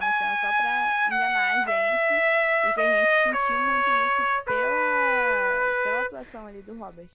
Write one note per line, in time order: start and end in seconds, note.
0.00 1.11 G#5
1.11 1.66 F#5
1.67 2.77 E5
2.77 3.32 D#5
3.33 4.44 C#5
4.46 6.13 B4